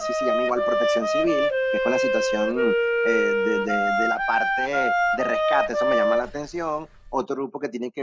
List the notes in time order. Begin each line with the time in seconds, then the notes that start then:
0.00 D#5
0.54 D5
1.00 D#5
1.26 D5
1.51 C5
2.54 A#4
3.67 F5
4.16 G5
4.71 F5
5.17 D#5
5.72 D5